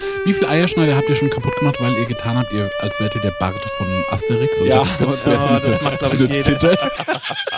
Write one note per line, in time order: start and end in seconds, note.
0.00 0.69 G4
0.69 1.39 A4
1.40 1.72 B4
1.72 2.07 C#5
2.11 3.49 D5
3.49 4.18 C#5
4.20 4.86 A4
4.86 6.25 C#5
6.30 6.97 D5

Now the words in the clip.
Wie viele Eierschneider habt ihr schon kaputt gemacht, weil ihr getan habt, ihr, als wärt ihr der Bart von Asterix? Und Ja. so, als Ja, das macht, glaub ich, eine jeder. Zitter.